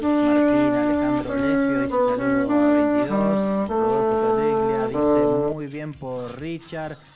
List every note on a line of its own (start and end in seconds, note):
0.00 1.22 D4
1.27 1.88 C#4
1.90 2.17 B3
2.17 2.47 C#4
2.47 3.08 D4
3.09 3.68 G3
3.68 4.90 A3
4.92 5.52 D3